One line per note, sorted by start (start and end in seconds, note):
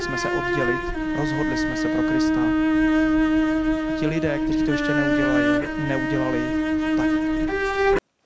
0.00 0.93 F4
0.93 4.68 D#4
4.68 5.62 D4
5.65 7.48 D#4
7.48 7.95 G4